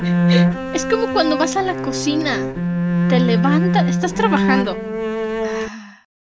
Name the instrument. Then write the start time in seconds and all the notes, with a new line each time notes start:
cello
0.00 F3
0.53 C4
1.55 C3
2.54 F3
4.15 G3
4.65 A3